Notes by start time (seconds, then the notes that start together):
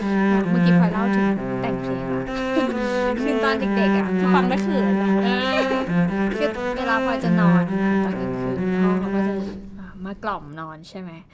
0.00 G3
0.44 F3
0.94 G3
1.36 C3
2.27 C4
2.71 B3
3.17 A3
3.60 G3
4.04 F#3
4.52 G3
5.41 C4
5.87 F3
6.08 G3
6.33 A3
6.54 B3
6.76 C4
7.22 F3
7.67 G3
8.13 C3
8.57 F#3
9.01 G3